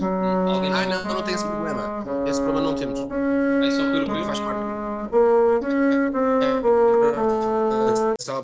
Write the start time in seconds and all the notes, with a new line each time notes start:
0.00 F#3
1.03 G#3
2.04 C#3
3.08 C#4
4.06 G#3
5.11 A#3
5.60 C#4
6.12 C4
6.62 A#3
7.15 A3